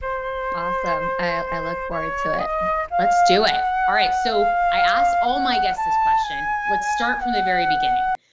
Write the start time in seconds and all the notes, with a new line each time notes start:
0.01 C5
1.91 C#5
2.38 D#5
2.90 F5
3.37 F#5
4.31 F5
5.26 F#5
5.76 A5
6.23 G#5
7.19 F#5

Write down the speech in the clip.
Awesome. I, I look forward to it. Let's do it. All right. So I asked all my guests this question. Let's start from the very beginning.